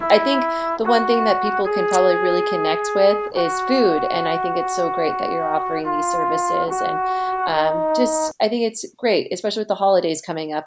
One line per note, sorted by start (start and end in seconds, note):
0.00 0.81 E4
0.85 1.64 F#4
1.64 3.31 G#4
3.35 5.84 F#4
5.84 6.68 F4
6.69 7.51 F#4
7.51 8.31 D#4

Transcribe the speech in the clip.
I think the one thing that people can probably really connect with is food. And I think it's so great that you're offering these services. And um, just, I think it's great, especially with the holidays coming up.